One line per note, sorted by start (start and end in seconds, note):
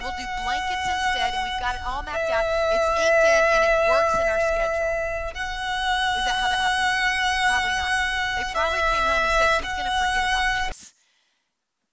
0.00 2.13 F#5
2.13 5.34 E5
5.34 8.54 F#5
8.54 9.61 E5
9.63 10.70 F#5